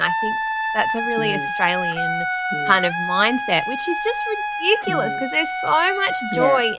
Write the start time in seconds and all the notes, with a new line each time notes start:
0.00 A5
0.97 G#5
1.95 F#5
2.89 G#5
4.83 F#5